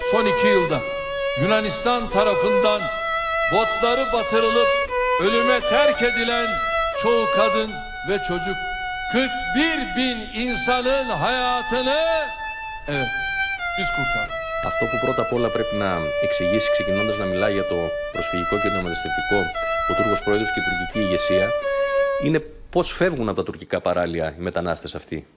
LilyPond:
\new Staff \with { instrumentName = "violin" } { \time 4/4 \tempo 4 = 86 b'4 cis''2 b'4 | e''2 cis''4 b'8 cis''8 | d''8 fis''8 e''4 cis''4 fis''4~ | fis''2. g''8 a''8~ |
a''2~ a''8 g''4 f''8~ | f''8 e''4. d''2~ | d''2 e''4 fis''4 | e''4 fis''4 d''4 cis''4 | }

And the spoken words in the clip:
Son iki yılda Yunanistan tarafından botları batırılıp ölüme terk edilen çoğu kadın ve çocuk 41 bin insanın hayatını evet biz kurtardık. Αυτό που πρώτα απ' όλα πρέπει να εξηγήσει, ξεκινώντας να μιλάει για το προσφυγικό και το μεταναστευτικό, ο Τούρκος πρόεδρος και η τουρκική ηγεσία, είναι πώς φεύγουν από τα τουρκικά παράλια οι μετανάστες αυτοί.